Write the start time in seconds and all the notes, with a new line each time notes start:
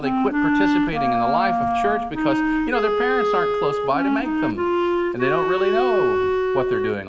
0.00 C4
0.30 D4
0.92 A#3
2.12 D#4
2.70 G#4
3.91 C#4
4.21 D#4
4.54 F4
5.16 F#4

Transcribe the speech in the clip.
they quit participating in the life of church because, you know, their parents aren't close by to make them. And they don't really know what they're doing